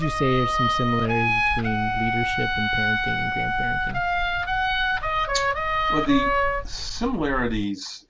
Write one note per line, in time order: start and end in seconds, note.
0.00 1.08 D#5
1.08 1.62 G#5
1.63 3.93 F#5
3.93 4.46 F5
4.46 5.00 F#5
5.01 5.27 D#5
5.27 5.54 C#5
5.54 6.07 D#5
6.07 6.61 C#5